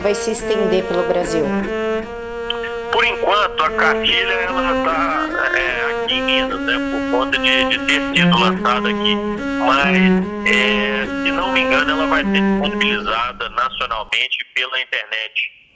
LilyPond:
\new Staff \with { instrumentName = "cello" } { \time 4/4 \tempo 4 = 147 ais4 a4 ais4 a8 g8 | a4 ais2.~ | ais4 a4 ais4 c'4 | cis'8 dis'8 f'4 ais4 c'4 |
cis'2 c'4 cis'4 | f8 fis8 gis2 cis'4 | fis4 gis2 cis'4 | c'4 cis'4 g4 gis4 | }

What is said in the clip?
vai se estender pelo Brasil? Por enquanto, a cartilha ela está é, aqui em Minas, né, por conta de, de ter sido lançada aqui. Mas, é, se não me engano, ela vai ser disponibilizada nacionalmente pela internet.